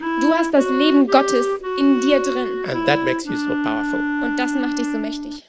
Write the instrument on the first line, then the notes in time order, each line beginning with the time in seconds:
clarinet
0.00 E4
0.55 F#4
1.05 G4
1.60 F#4
2.70 E4
3.23 D4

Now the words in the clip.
Du hast das Leben Gottes in dir drin. And that makes you so powerful. Und das macht dich so mächtig.